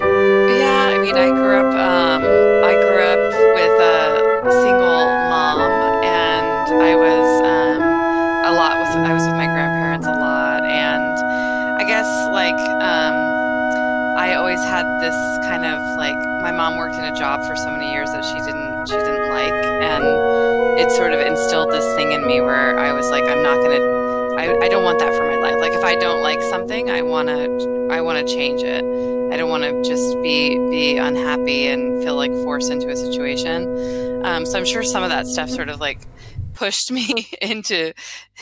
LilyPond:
<<
  \new Staff \with { instrumentName = "trumpet" } { \time 4/4 \tempo 4 = 54 d''4 e''2. | fis''8 gis''8 a''2 gis''4~ | gis''4 fis''2.~ | fis''1~ |
fis''4 dis''4 fis''4. e''8 | dis''2 cis''2 | dis''1~ | dis''1 | }
  \new Staff \with { instrumentName = "horn" } { \time 4/4 b'4 c''4 d''4 cis''4 | b'4 a'4 b'2~ | b'1~ | b'1~ |
b'2 cis''8 b'8 cis''4 | b'2 cis''2 | b'1~ | b'1 | }
  \new Staff \with { instrumentName = "trombone" } { \time 4/4 g'2 b'4 a'4 | fis'4 e'4 b4 e'4~ | e'4 dis'2.~ | dis'1~ |
dis'4 gis'4 fis'2~ | fis'1~ | fis'1~ | fis'1 | }
  \new Staff \with { instrumentName = "tuba" } { \time 4/4 g4 c'4 gis4 a4 | b4 cis'4 dis'4 e'4 | e4 b2.~ | b1~ |
b2 ais2 | b2 ais2 | b1~ | b1 | }
>>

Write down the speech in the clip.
Yeah, I mean, I grew up um I grew up with a single mom and I was um a lot with I was with my grandparents a lot and I guess like um I always had this kind of like my mom worked in a job for so many years that she didn't she didn't like and it sort of instilled this thing in me where I was like I'm not going to I I don't want that for my life. Like if I don't like something, I want to I want to change it. I don't want to just be be unhappy and feel like forced into a situation. Um, so I'm sure some of that stuff sort of like pushed me into